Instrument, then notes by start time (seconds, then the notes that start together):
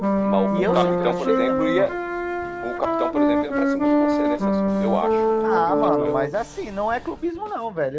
bassoon
0.00 G3
0.65 F3
1.22 C4
1.88 F4
2.82 E4
3.13 D4
3.49 C#4
3.78 D4
4.39 G3
5.00 A3
5.66 D3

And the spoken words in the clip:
Mas E o sempre capitão, por exemplo, também, ia. mano. O capitão, por exemplo, ia pra cima de você nesse assunto, eu acho, né? Ah, mano, eu. mas assim, não é clubismo, não, velho.